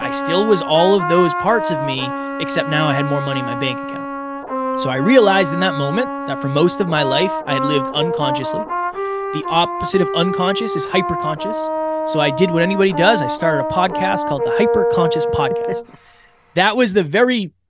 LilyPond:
\new Staff \with { instrumentName = "trombone" } { \time 4/4 \tempo 4 = 121 cis'4. dis'8 f'4 dis'4 | cis'1~ | cis'4 c'4 cis'2~ | cis'2 dis'4 c'4 |
ais8 d'8 dis'8 f'8 g'4 f'4 | g'2 f'4 dis'4~ | dis'2 d'4 dis'4 | d'4 ais2. | }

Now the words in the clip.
I still was all of those parts of me, except now I had more money in my bank account. So I realized in that moment that for most of my life, I had lived unconsciously. The opposite of unconscious is hyperconscious. So I did what anybody does. I started a podcast called the Hyperconscious Podcast. that was the very